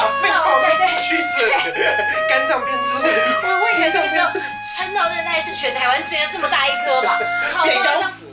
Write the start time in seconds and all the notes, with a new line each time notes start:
0.01 C#5
0.44 D#5
0.86 F5
1.51 F#5
1.72 G#5
2.13 D#5
2.59 C#5
3.00 D#5
3.42 F5
3.85 G5
4.26 G#5
6.66 F5
7.54 F#5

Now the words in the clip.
肺泡在曲折，肝脏变质。我我以前这个时候撑到那那是全台湾最大这么大一颗吧，好夸张。